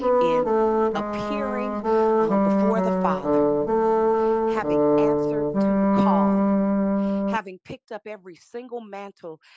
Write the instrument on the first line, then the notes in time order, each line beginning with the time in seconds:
bassoon
0.00 B3
0.44 A3
0.92 G#3
1.82 A3
2.28 G3
2.74 F#3
3.22 D3
3.65 A3
4.62 D3
5.53 G3